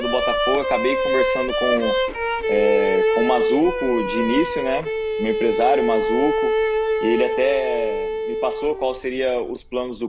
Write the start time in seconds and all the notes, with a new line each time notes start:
0.00 D5
0.61 C5
1.49 D5
1.80 C5
2.14 A#4
2.42 A4
3.62 B4
4.84 A4
8.70 G4